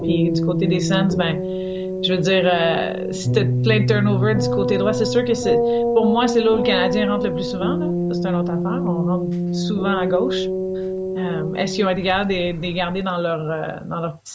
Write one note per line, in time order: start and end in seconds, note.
0.00 1.09 E3
1.11 3.24 F#3
3.24 4.33 B2
4.34 5.42 B3
5.42 6.51 A#3
6.53 7.59 B3
7.59 9.77 F3
9.78 11.96 F#3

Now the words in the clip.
Puis du côté des Suns, ben, je veux dire, euh, si t'as plein de turnover du côté droit, c'est sûr que c'est, pour moi, c'est là où le Canadien rentre le plus souvent. Là. C'est une autre affaire. On rentre souvent à gauche. Euh, est-ce qu'ils ont été capables de, les garder dans leur, euh, dans leur petit